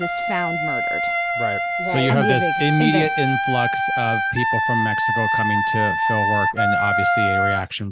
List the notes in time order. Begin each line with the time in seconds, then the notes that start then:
0.00 F5
2.19 G5
4.35 A5
6.56 F5